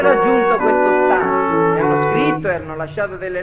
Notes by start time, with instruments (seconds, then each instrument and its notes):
0.00 tuba F#3, trombone F#4, horn A#4, trumpet C#5
0.59 tuba B3, trombone D4, horn F#4, trumpet B4
1.19 tuba F#3, trombone C#4, trumpet A4
1.48 tuba E3, horn A4
1.78 tuba D3, trombone F#4, trumpet B4
2.10 tuba D#3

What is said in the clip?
raggiunto questo stato e hanno scritto e hanno lasciato delle